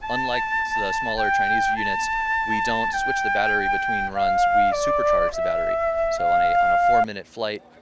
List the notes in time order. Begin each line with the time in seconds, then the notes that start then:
0.01 A5
1.17 G5
1.75 A5
2.93 G5
4.14 F5
4.71 D5
5.32 E5
6.18 F5